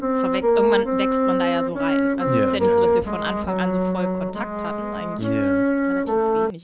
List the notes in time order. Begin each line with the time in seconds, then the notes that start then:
0.00 C4
0.41 A#3
0.83 C4
1.74 C#4
2.17 C4
2.58 A#3
3.05 G#3
3.45 F#3
4.33 G#3
5.20 C#4
6.06 A3